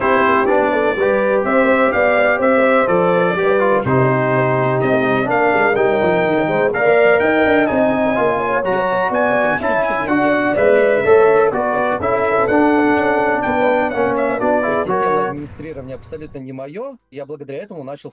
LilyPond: <<
  \new Staff \with { instrumentName = "trumpet" } { \time 4/4 \tempo 4 = 125 c''4 d''2 e''4 | f''4 e''4 d''2 | c''2 dis''4 f''4 | g''2 f''4 g''4 |
gis''2 ais''4 gis''4 | a''8 gis''8 fis''4 e''2 | d''4 e''4 fis''2 | g''4 fis''8 e''8 d''4 cis''4 | }
  \new Staff \with { instrumentName = "horn" } { \time 4/4 g'4. a'8 b'4 c''4 | d''4 c''2 b'4 | g'2. ais'4~ | ais'4. c''8 d''4 dis''4~ |
dis''4. cis''4. d''4 | e''4 d''2 cis''4 | b'4 a'2. | b'4 cis''4 fis'8 gis'8 ais'4 | }
  \new Staff \with { instrumentName = "trombone" } { \time 4/4 e'4 d'4 g'2~ | g'2 a'4 g'8 f'8 | dis'2. d'4 | dis'2 ais'2 |
dis'4 f'4 fis'2 | e'4 fis'4 b'4 a'4 | fis'4 e'4 d'2~ | d'4 cis'4 d'8 e'8 fis'4 | }
  \new Staff \with { instrumentName = "tuba" } { \time 4/4 c'4 b4 g4 c'4 | b4 c'4 f4 g4 | c2 c'4 ais8 gis8 | g8 f8 dis8 gis8 ais4 dis'8 d'8 |
c'4 ais4 fis4 b4 | cis'4 d'4 gis4 a4 | b4 cis'4 d'4 cis'4 | b4 ais4 b4 fis4 | }
>>